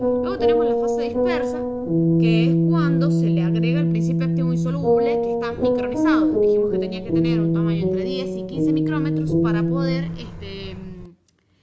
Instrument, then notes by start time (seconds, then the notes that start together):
tuba
0.00 B3
0.39 A#3
1.13 B3
1.86 E3
4.82 A#3
5.60 B3
5.93 D#4
6.32 G#3
6.70 F#3
7.08 E3
7.79 F#3
8.53 D#3
9.29 E3